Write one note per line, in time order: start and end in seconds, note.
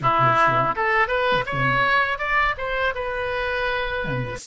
0.02 0.75 E4
0.75 1.07 A4
1.07 1.44 B4
1.46 2.18 C#5
2.18 2.54 D5
2.57 2.94 C5
2.95 4.39 B4